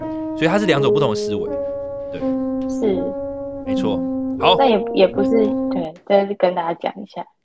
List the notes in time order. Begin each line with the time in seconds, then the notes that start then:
0.00 D#4
0.73 G#3
1.46 C#4
2.19 C4
2.94 C#4
3.65 C4
4.40 A#3
5.14 C4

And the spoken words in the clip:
所以它是两种不同的思维。对，是没错。好，但也也不是对，但是跟大家讲一下，